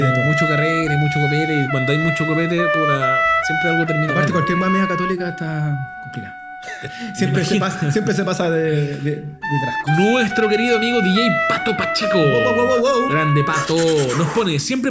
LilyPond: \new Staff \with { instrumentName = "trumpet" } { \time 4/4 \tempo 4 = 140 e''2 fis''2 | e''2 d''4 e''4 | fis''4 e''8 d''8 cis''2 | fis''1~ |
fis''1~ | fis''2 a''4 g''4 | fis''2 e''4 fis''8 e''8 | dis''2 cis''2 | }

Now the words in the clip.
de todo. mucho carrete, mucho copete, y cuando hay mucho copete, puta, siempre algo termina Aparte, mal. cualquier media católica está complicada. Siempre, se pasa, siempre se pasa de, de, de trasco. Nuestro querido amigo DJ Pato Pacheco. Wow, wow, wow, wow. Grande Pato. Nos pone, siempre